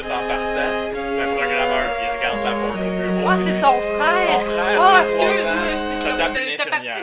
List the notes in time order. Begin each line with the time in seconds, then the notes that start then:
0.00 C4 G#4 D#5 G#5
0.92 C#4 C#5 F5
1.37 B3
1.83 A#3 A#4
2.31 G#3
2.73 F#3 D#5
3.62 G#3 G#4 C5
5.47 D#4 F#5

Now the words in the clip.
suite en partant. C'est un programmeur, il regarde la porn au bureau. Ah, c'est son frère! Son frère, Ah, 33 excuse-moi, j'étais partie.